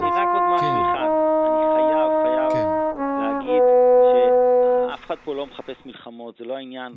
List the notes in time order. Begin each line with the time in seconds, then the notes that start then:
0.00 F4
0.98 D#4
2.95 C#4
3.43 B3